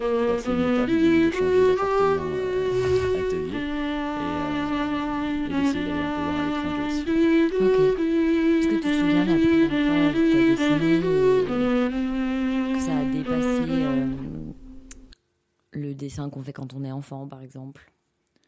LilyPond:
\new Staff \with { instrumentName = "viola" } { \time 4/4 \tempo 4 = 136 ais4 b4 e'4 fis'4 | g'4 fis'2. | d'1~ | d'8 cis'8 d'2. |
e'4 fis'4 e'2 | d'4 e'4 d'4 e'4 | d'8 e'8 fis'4 b4 c'4~ | c'2 b4 c'4 | }